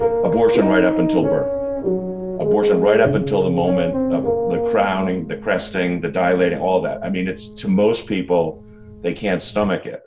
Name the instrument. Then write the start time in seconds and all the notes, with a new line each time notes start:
tuba
0.00 A#3
0.60 D#4
1.23 C#4
1.84 F#3
2.42 G#3
3.05 C#3
3.66 C#4
3.93 C4
4.25 A#3
4.85 G#3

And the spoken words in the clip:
abortion right up until birth, abortion right up until the moment of the crowning, the cresting, the dilating, all that. I mean, it's to most people they can't stomach it.